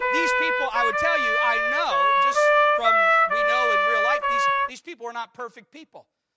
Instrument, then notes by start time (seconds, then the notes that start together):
trumpet
0.00 B4
0.74 C#5
0.92 D5
1.89 C#5
2.34 D5
2.83 E5
3.29 D5
4.21 C#5